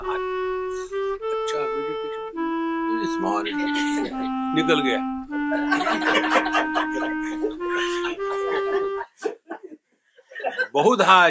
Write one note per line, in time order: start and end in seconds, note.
0.01 0.88 F#4
0.89 1.18 G4
1.19 2.33 A4
2.33 3.48 E4
3.48 4.07 D4
4.09 5.26 C4
5.27 5.84 D4
5.84 7.56 D#4
7.56 8.14 F4
8.15 9.03 G4